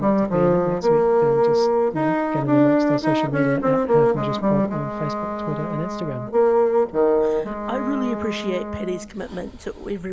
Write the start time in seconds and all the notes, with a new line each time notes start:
0.00 G3
0.29 F3
0.81 A#3
1.94 D#4
2.46 D4
3.02 D#4
3.32 C#4
3.61 C4
3.87 A#3
4.15 G#3
4.41 G3
4.69 G#3
6.31 A#3
6.92 D#3
7.44 G#3